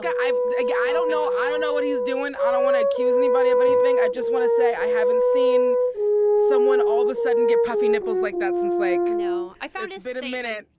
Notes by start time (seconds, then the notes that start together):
0.00 B4
2.35 C#5
2.94 B4
4.16 A#4
4.77 B4
5.95 G#4
7.14 A#4
7.70 G#4
8.00 F#4
8.32 F4